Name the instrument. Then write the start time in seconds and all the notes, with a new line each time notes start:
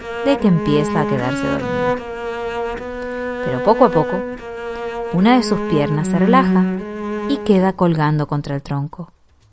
cello
0.00 A#3
0.39 G#3
1.20 C#4
1.60 B3
1.97 A#3
2.77 B3
4.38 A#3
5.20 G#3
5.99 F#3
6.78 G#3